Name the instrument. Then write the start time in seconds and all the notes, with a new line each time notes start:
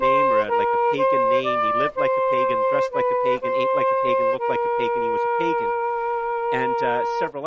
saxophone
0.00 C5
0.47 A#4
0.96 C5
1.43 D5
1.95 C5
2.90 B4
3.41 C5
4.37 A#4